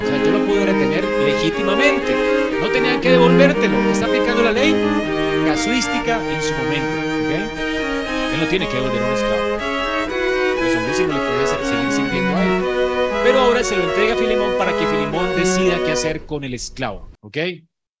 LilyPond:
<<
  \new Staff \with { instrumentName = "violin" } { \time 4/4 \tempo 4 = 119 gis'4 ais'4 c''4 cis''4 | c''4 ais'4 gis'4 ais'4 | c''8 cis''8 dis''2 f''4 | g''1 |
gis''4 dis''2 e''4 | fis''4 gis''4 e''4 fis''4~ | fis''8 e''8 dis''4 e''4 fis''8 e''8 | dis''4 e''4 fis''4 dis''4 | }
  \new Staff \with { instrumentName = "violin" } { \time 4/4 dis'2 gis'4. g'8 | gis'4 g'4 f'4 dis'4~ | dis'4 gis'4 g'4 ais'4~ | ais'2. dis''4~ |
dis''4 cis''8 c''4. cis''4 | b'2 cis''2 | b'8 ais'8 b'2 cis''4 | b'2 cis''4. b'8 | }
  \new Staff \with { instrumentName = "viola" } { \time 4/4 c'4 dis'2 cis'4 | dis'4. cis'8 c'4 ais4 | gis8 ais8 c'8 d'8 dis'4. d'8 | dis'2. ais'4 |
dis'4 gis'2. | fis'4 e'8 fis'8 gis'4 cis'4 | fis'2 gis'4 fis'4~ | fis'4 gis'4 fis'2 | }
  \new Staff \with { instrumentName = "cello" } { \time 4/4 gis4 g4 gis4 ais4 | c'8 cis'8 dis'8 dis8 f4 g4 | gis4 gis,4 dis4 ais4 | dis2. dis'8 cis'8 |
c'8 ais8 gis2 cis'8 dis'8 | e'8 dis'8 e'8 dis'8 cis'8 b8 ais8 gis8 | fis4 b4 gis4 ais4 | b4 gis4 ais8 fis8 b4 | }
>>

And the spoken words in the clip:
O sea, yo lo pude retener legítimamente. No tenían que devolvértelo. Está aplicando la ley casuística en su momento, ¿ok? Él no tiene que devolver un esclavo. Entonces, Onésimo le podía seguir sirviendo a él. Pero ahora se lo entrega a Filemón para que Filemón decida qué hacer con el esclavo, ¿ok?